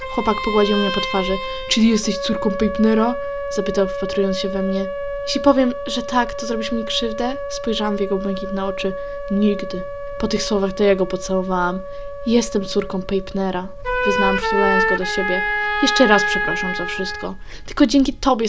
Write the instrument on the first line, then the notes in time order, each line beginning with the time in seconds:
oboe
0.00 C5
2.01 C#5
13.84 B4
14.41 A4
15.01 G#4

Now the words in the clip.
Chłopak pogładził mnie po twarzy. Czyli jesteś córką Pejpnera? Zapytał, wpatrując się we mnie. Jeśli powiem, że tak, to zrobisz mi krzywdę? Spojrzałam w jego błękitne oczy. Nigdy. Po tych słowach to ja go pocałowałam. Jestem córką Pejpnera. Wyznałam, przytulając go do siebie. Jeszcze raz przepraszam za wszystko. Tylko dzięki tobie